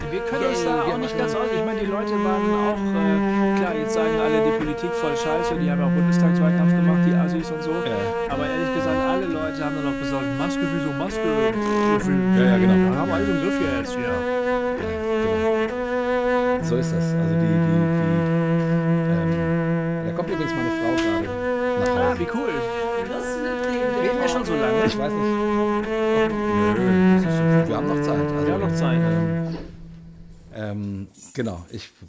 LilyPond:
\new Staff \with { instrumentName = "cello" } { \time 4/4 \tempo 4 = 65 ais4 a4 gis4 g4 | a4 ais4 f2 | ais4 c'4 cis'2 | a8 gis8 fis4 cis'4 b4 |
a4 b4 e2~ | e2 e'4 b4 | ais4 b4. a8 gis4 | a8 gis8 fis8 e8 d4 e4 | }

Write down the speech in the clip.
Wir können Yay, uns da auch nicht ganz aus. Ich meine, die Leute waren auch, äh, klar, jetzt sagen alle, die Politik voll scheiße, die haben ja auch Bundestagswahlkampf gemacht, die Assis und so. Ja, Aber ehrlich gesagt, alle Leute haben dann auch gesagt, Maske, wieso Maske? Pff, wir, Ja, ja, genau. Wir haben Ja, alles im Griff jetzt, ja. Ja, genau. So ist das. Also die, die, die, ähm, da kommt übrigens meine Frau gerade nach Hause. Ah, wie cool. Schluss mit dem Reden wir schon so lange? Ich weiß nicht. Ach, nö, es ist, wir haben noch Zeit. Also, Wir haben noch Zeit. Ähm, ähm, genau, ich